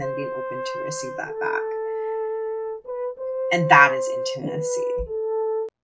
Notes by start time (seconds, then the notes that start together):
0.00 C5
1.25 A4
2.84 B4
3.17 C5
4.44 B4
5.06 A4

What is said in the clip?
then being open to receive that back. And that is intimacy